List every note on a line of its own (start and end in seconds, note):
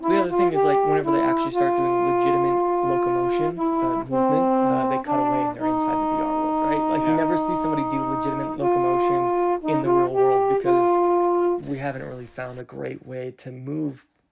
0.00 0.25 E4
0.27 0.50 F4
0.50 1.01 G4
1.01 1.50 E4
1.50 3.52 F4
3.53 4.03 E4
4.08 5.03 C4
5.03 5.54 D4
5.55 8.57 D#4
8.57 9.58 F4
9.60 9.83 D#4
9.83 10.09 F4
10.10 10.60 G4
10.61 11.61 F4